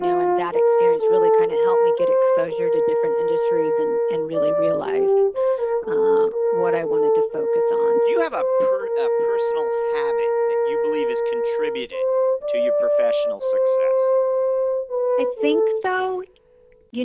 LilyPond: \new Staff \with { instrumentName = "horn" } { \time 4/4 \tempo 4 = 121 f'4 ais'4 a'4 ais'4 | c''4 ais'2.~ | ais'8. d''4 g'4 c''8 ais'8 a'16~ | a'8. ais'4 a'4 ais'4~ ais'16~ |
ais'8. c''4 ais'2~ ais'16~ | ais'1 | c''4 d''2 c''4~ | c''2 b'4 a'4 | }